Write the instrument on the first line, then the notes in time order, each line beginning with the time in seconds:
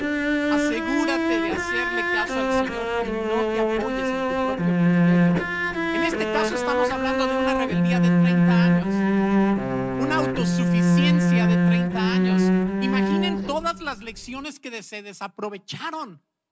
cello
0.00 D4
0.73 E4
1.56 F4
2.28 C4
2.67 A#3
3.05 A3
3.81 C4
4.58 F3
5.39 F4
5.74 E4
6.15 A3
6.52 B3
6.91 C4
7.70 F3
8.82 G3
9.57 C3
10.37 F3
11.92 F#3
12.66 G3